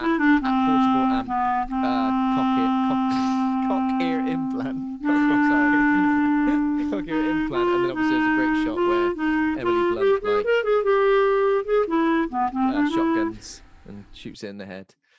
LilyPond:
\new Staff \with { instrumentName = "clarinet" } { \time 4/4 \tempo 4 = 144 e'8 d'8 c'2 b4 | c'1~ | c'1 | d'1~ |
d'4 dis'4 f'4 dis'4~ | dis'4 f'4 dis'4 f'4 | g'8 gis'8 ais'8 gis'8 g'2 | gis'8 e'4 b8 c'8 d'8 e'4 | }